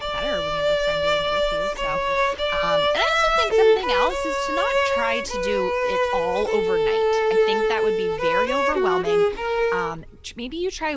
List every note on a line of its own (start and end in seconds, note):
0.00 1.75 D5
1.77 2.35 C#5
2.38 2.96 D5
2.96 3.50 E5
3.50 3.79 A4
3.82 4.09 B4
4.09 5.26 C#5
5.29 6.45 B4
6.46 8.18 A4
8.18 8.47 B4
8.47 8.75 C#5
8.75 9.04 F#4
9.04 9.33 G#4
9.36 9.94 A#4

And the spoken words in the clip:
better when you have a friend doing it with you. So, mm-hmm. um, and I also think something else is to not try to do it all overnight. I think that would be very overwhelming. Um, maybe you try